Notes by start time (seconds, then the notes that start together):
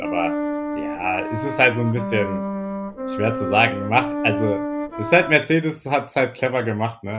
0.00 D4
1.01 D#4
1.95 G3
2.95 C4
3.92 D4
4.90 E4